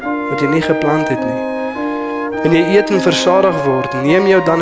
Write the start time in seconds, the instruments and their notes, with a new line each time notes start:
0.00 tuba D4, trombone F4, horn A#4, trumpet F5
0.59 tuba D#4, trombone D#4, trumpet G5
1.15 tuba C4, horn C5, trumpet G#5
1.74 tuba D4, trombone F4, horn A#4
2.31 trombone D#4, tuba D#4, trumpet G5
2.89 tuba C4, horn C5, trumpet G#5
3.45 tuba C#4, trombone F4, horn C#5
4.04 tuba F#3, trombone F#4, trumpet A#5
4.34 trombone F4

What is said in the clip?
wat jy nie geplant het nie. En jy eet en versadig word, neem jou dan